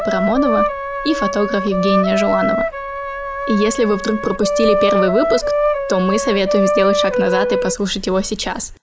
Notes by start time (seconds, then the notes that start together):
0.00 E5
0.34 D5
0.68 C#5
1.70 D5
2.03 E5
2.71 C#5
4.40 D5
5.07 E5
5.41 D5
5.73 C#5
6.44 D5
7.10 B4